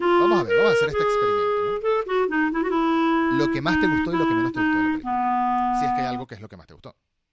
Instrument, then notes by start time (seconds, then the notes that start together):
clarinet
0.00 F4
0.46 A#4
0.90 G#4
1.81 A4
2.06 F#4
2.28 D#4
2.51 E4
2.62 F#4
2.70 E4
3.62 D#4
4.09 E4
4.52 D#4
5.03 B3